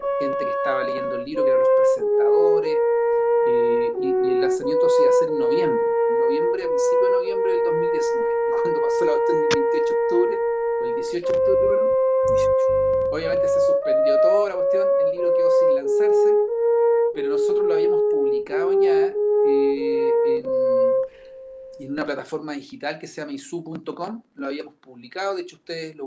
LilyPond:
\new Staff \with { instrumentName = "horn" } { \time 4/4 \tempo 4 = 91 cis''2 c''4 gis'4 | ais'2 fis'4 b'4 | ais'2 b'4 ais'4~ | ais'1~ |
ais'4 c''2. | cis''4 dis''4 cis''4 c''4 | gis'4 ais'4 gis'2 | g'4 gis'4 ais'4 c''4 | }